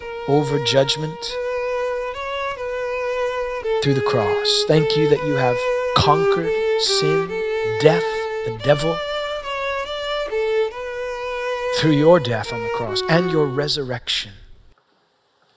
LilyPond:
\new Staff \with { instrumentName = "violin" } { \time 4/4 \tempo 4 = 140 ais'2. b'4~ | b'4 cis''4 b'2~ | b'8 a'8 gis'2 a'4 | b'2 g'4 a'4 |
g'4 a'2. | d''2 cis''4 d''4 | a'4 b'2.~ | b'4 ais'4 fis'2 | }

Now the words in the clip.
over judgment through the cross. Thank you that you have conquered sin, death, the devil through your death on the cross and your resurrection.